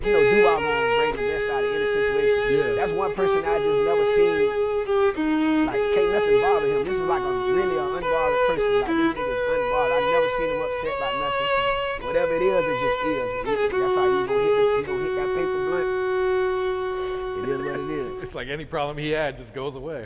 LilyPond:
\new Staff \with { instrumentName = "violin" } { \time 4/4 \tempo 4 = 105 gis'4 ais'4 gis'2~ | gis'4. g'8 gis'2~ | gis'8 g'8 dis'4 gis'2 | fis'2 b'4 gis'8 e'8 |
b'2. cis''4~ | cis''4 b'2~ b'8 a'16 gis'16 | fis'4 gis'4 fis'2~ | fis'1 | }